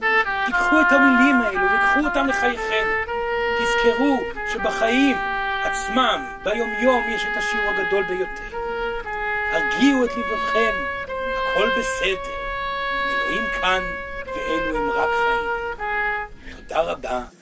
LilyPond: \new Staff \with { instrumentName = "oboe" } { \time 4/4 \tempo 4 = 118 a'8 g'8 f'2 g'4 | f'8 g'8 a'4 ais'2~ | ais'8 gis'8 g'2.~ | g'8. gis'2.~ gis'16~ |
gis'8. ais'4 gis'2 cis''16~ | cis''4.~ cis''16 c''2 cis''16~ | cis''1 | c''4 ais'2 gis'4 | }